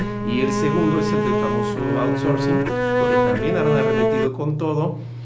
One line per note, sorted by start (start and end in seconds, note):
0.00 1.76 G#3
1.76 2.66 C#3
2.68 3.35 B3
3.38 4.27 A3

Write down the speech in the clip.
Y el segundo es el del famoso outsourcing, Correcto. que también han arremetido con todo